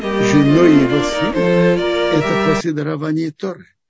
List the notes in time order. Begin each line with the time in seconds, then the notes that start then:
0.00 G3 A#3 G4 D#5
0.45 A3 C4 F4
0.89 A#3 D4 D5
1.11 D#4 A#4
1.33 F3 F4 A4 C5
1.76 A#3 A#4 D5
2.20 G3 G4 E5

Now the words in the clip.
женой его сына, это после дарования Торы.